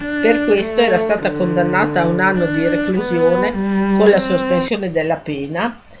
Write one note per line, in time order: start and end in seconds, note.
0.00 0.57 D4
0.58 1.17 A3
1.20 2.35 D3
2.35 2.94 D4
2.95 3.53 B3
3.53 4.11 G3
4.11 4.68 C4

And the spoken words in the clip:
Per questo era stata condannata a un anno di reclusione con la sospensione della pena